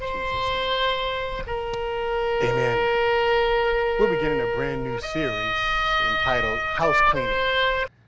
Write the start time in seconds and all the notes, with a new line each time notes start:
0.00 C5
1.46 A#4
5.02 D#5
6.81 D5
7.15 C5